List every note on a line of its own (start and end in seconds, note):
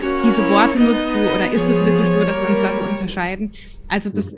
0.00 0.77 A#3
0.00 0.74 C#4
0.00 0.38 F#4
0.00 0.77 C#5
0.38 0.76 E4
0.74 2.26 B3
0.74 1.53 B3
0.74 1.52 D#4
0.74 1.53 D#5
1.52 2.31 F3
1.52 2.26 G#4
1.52 3.07 C#5
2.26 3.07 G3
2.26 3.02 A#3
2.26 3.02 A#4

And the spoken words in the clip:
diese Worte nutzt du oder ist es wirklich so, dass wir uns da so unterscheiden? Also das mhm.